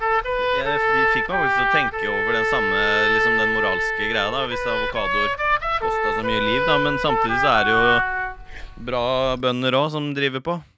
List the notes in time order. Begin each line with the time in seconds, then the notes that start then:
0.00 A4
0.24 B4
0.64 A4
1.30 G4
1.91 A4
4.50 B4
4.94 C#5
5.38 D5
5.60 E5
5.81 A4
6.23 B4
7.07 A4
7.28 G4
7.52 F#4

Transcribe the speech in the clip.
jeg fikk meg faktisk til å tenke over den samme liksom den moralske greia, da, hvis avokadoer kosta så mye liv, da, men samtidig så er det jo bra bønder òg som driver på.